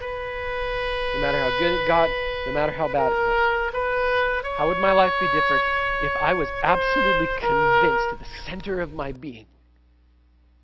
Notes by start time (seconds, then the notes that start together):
0.00 B4
2.97 A#4
3.73 B4
4.43 C#5
6.65 C5
7.41 A#4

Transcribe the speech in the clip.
No matter how good it got, no matter how bad it got. How would my life be different if I was absolutely convinced to the center of my being